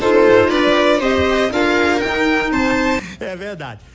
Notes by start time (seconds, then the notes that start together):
0.00 D#4 F4 A4 C5
0.49 D4 B4 D5
0.99 C4 G4 C5 D#5
1.51 D4 F4 A#4 F5
2.00 D#4 G5
2.51 C4 C5 A5